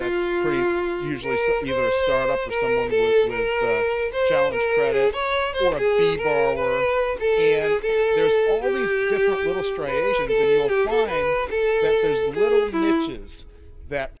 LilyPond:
\new Staff \with { instrumentName = "violin" } { \time 4/4 \tempo 4 = 146 f'2. ais'4 | c''2 ais'4 a'4 | ais'2 c''4 ais'4 | gis'8 cis''4 c''8 gis'4 ais'4 |
b'4. a'4 gis'8 a'4~ | a'4 g'2. | b'4 a'4 g'8 a'8 b'4 | a'2 gis'4 e'4 | }